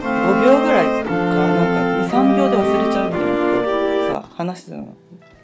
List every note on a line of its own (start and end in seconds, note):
0.00 1.05 A3
0.00 1.04 C4
0.00 1.03 C5
0.00 0.52 F5
0.52 1.04 D#5
1.05 2.09 F3
1.05 1.58 D4
1.05 2.09 A4
1.05 2.08 F5
1.58 2.09 C4
2.08 2.61 G3
2.08 2.60 A#3
2.08 3.11 G4
2.08 3.11 D#5
2.60 3.13 A3
2.60 3.12 C4
3.11 4.15 A#3
3.11 3.64 D4
3.11 3.63 F4
3.11 4.14 D5
3.64 4.15 E4
3.64 4.15 G4